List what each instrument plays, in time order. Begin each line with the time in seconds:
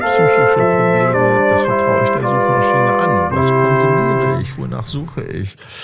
0.00 tuba A3, trombone A4, horn C5, trumpet F5
0.56 tuba F3, trumpet E5
1.11 tuba G3, trombone D4, trumpet D5
1.64 trombone E4, trumpet C5
2.21 trombone F4, horn B4, trumpet D5
3.30 tuba C3, trombone E4, horn G4, trumpet C5